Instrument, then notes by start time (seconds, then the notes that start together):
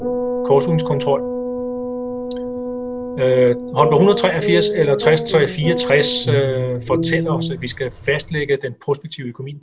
tuba
0.00 B3
3.75 A#3
4.38 G#3
5.01 A#3
5.29 F#3
5.62 B3
6.24 B2
6.89 E3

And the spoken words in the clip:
kortslutningskontrol. Øh, håndbog 183 eller 6364 øh, fortæller os, at vi skal fastlægge den prospektive økonomi